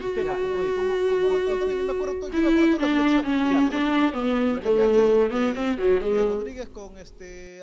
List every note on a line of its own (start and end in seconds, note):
0.00 2.31 F#4
2.32 2.78 E4
2.79 3.23 D4
3.23 3.69 C#4
3.71 4.12 D4
4.12 4.58 B3
4.64 5.30 A3
5.30 5.53 B3
5.55 5.78 C4
5.78 6.00 F#3
6.00 6.46 G#3